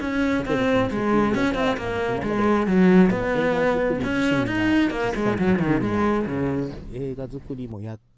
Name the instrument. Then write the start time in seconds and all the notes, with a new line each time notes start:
cello
0.00 C#4
0.45 C4
0.90 G#3
1.35 C#4
1.54 C4
1.77 A#3
2.22 G#3
2.67 F#3
3.10 B3
4.03 C#4
4.46 D#4
4.90 A#3
5.15 G#3
5.38 F#3
5.59 D#3
5.81 G#3
6.26 C#3